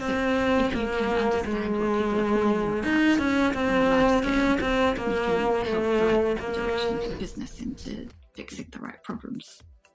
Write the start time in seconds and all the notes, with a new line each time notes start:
0.00 C4
0.73 A#3
1.45 G#3
2.83 D#4
3.18 C#4
3.54 C4
4.23 C#4
4.60 C4
4.96 A#3
5.65 A3
6.39 A#3